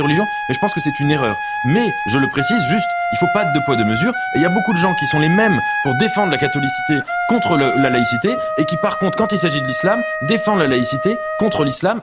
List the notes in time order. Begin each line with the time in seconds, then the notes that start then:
0.00 G#5
2.36 F5
4.12 F#5
4.71 G#5
5.85 F#5
7.06 F5
8.25 D#5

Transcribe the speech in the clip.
religions, mais je pense que c'est une erreur. Mais, je le précise, juste, il ne faut pas de deux poids, deux mesures. Et il y a beaucoup de gens qui sont les mêmes pour défendre la catholicité contre le- la laïcité et qui, par contre, quand il s'agit de l'islam, défendent la laïcité contre l'islam.